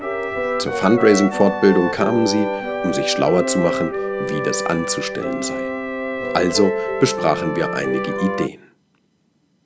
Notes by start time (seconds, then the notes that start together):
0.00 C#4 G4 A#4 E5
0.33 B3 B4
0.65 A#3 F#4 C#5 F#5
0.97 E5
1.30 B3 D5 A5
1.62 A3 C5
1.96 G3 D4 B4 G5
2.60 B3 G4 D5
3.26 C4 C5 E5
3.90 G3 B4 D5
5.20 C4 C5 E5
6.21 B3
6.53 A3 A4
6.85 G3
7.16 F3 D5
7.81 G3 G4 B4
8.15 F4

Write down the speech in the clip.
Zur Fundraising-Fortbildung kamen sie, um sich schlauer zu machen, wie das anzustellen sei. Also besprachen wir einige Ideen.